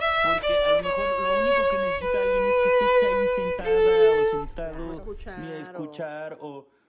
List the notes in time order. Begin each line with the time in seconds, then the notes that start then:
0.00 E5
0.42 D5
0.82 C#5
2.01 B4
3.64 A4